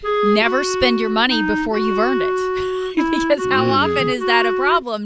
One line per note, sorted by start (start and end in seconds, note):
0.02 0.40 G#4
0.40 1.24 F#4
1.27 1.69 D#4
1.70 2.94 F#4
2.94 3.35 E4
3.35 3.77 F#4
3.80 4.17 G#4
4.17 4.79 F#4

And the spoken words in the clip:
never spend your money before you've earned it. because how mm. often is that a problem?